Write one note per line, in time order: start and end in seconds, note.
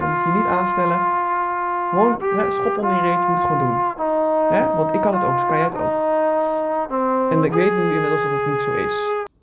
0.00 2.19 F4
2.21 2.79 G4
2.82 3.97 F4
3.97 5.12 D#4
5.12 5.71 F4
5.74 6.89 D#4
6.89 7.47 C4
7.51 9.27 G#4